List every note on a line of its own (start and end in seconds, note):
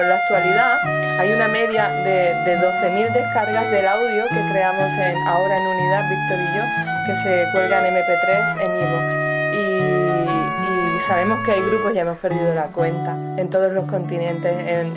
0.00 0.85 F5
0.85 1.71 D#5
1.72 3.41 F5
3.41 4.25 F#5
4.25 5.10 G#5
5.14 5.98 A#5
5.98 6.84 G#5
6.85 7.69 F#5
7.69 8.55 F5
8.56 10.25 D#5
10.25 11.97 C#5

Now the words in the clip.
En la actualidad hay una media de, de 12.000 descargas del audio que creamos en, ahora en unidad, Víctor y yo, que se cuelga en MP3 en Evox. Y, sabemos que hay grupos, ya hemos perdido la cuenta, en todos los continentes, en,